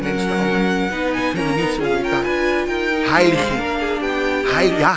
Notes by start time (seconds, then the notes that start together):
0.00 F#3 C#4 A#4 F#5
0.89 B3 D#4 B4
1.13 G#5
1.35 A#3 C#4 A#4 A#5
1.56 B3 D#4
1.78 C#4 F4 G#4 F5
2.03 A#4 G5
2.23 D4 B4 G#5
2.65 D#4 A#4 G5
2.91 D#4
3.13 G#3 C5 F5
3.33 D4
3.49 C4
3.56 A#3 D4 A#4
3.80 G#4
4.00 B3 G4 G5
4.46 C4 D#5
4.69 A#3 D4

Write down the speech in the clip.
mens de ander. We kunnen niet zonder elkaar. Heiliging. ja,